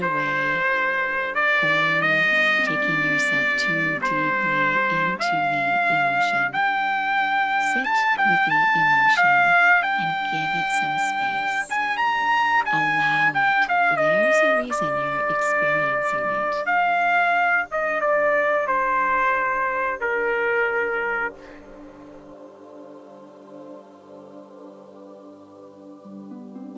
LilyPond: \new Staff \with { instrumentName = "trumpet" } { \time 4/4 \tempo 4 = 90 c''2 d''4 dis''4 | d''2 c''4.~ c''16 f''16~ | f''4.~ f''16 g''2 a''16~ | a''16 g''8 a''4 f''4 g''4~ g''16~ |
g''4. gis''8 ais''4 gis''4 | g''8 f''8 dis''4 d''2~ | d''4 f''4. dis''8 d''4 | c''2 ais'2 | }